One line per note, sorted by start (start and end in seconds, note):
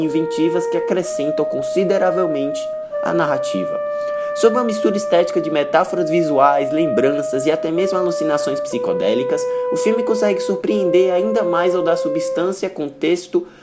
0.00 0.97 A#4
1.02 2.90 D#5
2.90 5.81 D5
5.85 7.75 D#5
7.75 8.71 D5
8.71 10.64 B4
10.66 12.60 C5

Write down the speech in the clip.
inventivas que acrescentam consideravelmente a narrativa. Sob uma mistura estética de metáforas visuais, lembranças e até mesmo alucinações psicodélicas, o filme consegue surpreender ainda mais ao dar substância, contexto